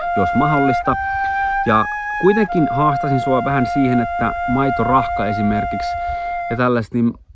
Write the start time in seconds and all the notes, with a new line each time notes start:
0.00 F5
0.83 G5
1.64 G#5
2.47 F5